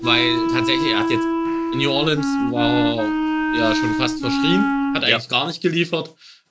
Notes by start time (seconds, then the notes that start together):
0.00 E4
2.12 C#4
2.52 D4
2.94 D#4
4.18 C#4